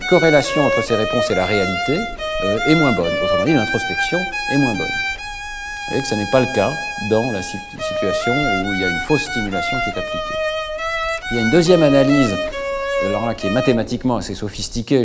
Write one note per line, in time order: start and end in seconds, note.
0.01 0.44 F#5
0.44 0.87 C#5
0.87 1.29 D#5
1.29 2.15 F5
2.18 2.57 D#5
2.57 3.00 F5
3.03 3.46 D5
3.46 4.32 G5
4.32 4.74 G#5
4.74 5.17 G5
5.17 7.76 G#5
7.78 8.21 D#5
8.21 8.63 F5
8.63 9.06 F#5
9.08 9.26 G#5
9.26 9.47 F#5
9.51 9.93 F5
9.93 10.77 D#5
10.77 11.21 E5
11.21 11.64 F#5
11.66 12.09 D#5
12.09 12.27 E5
12.27 12.48 D#5
12.51 13.38 C#5
13.39 13.82 D#5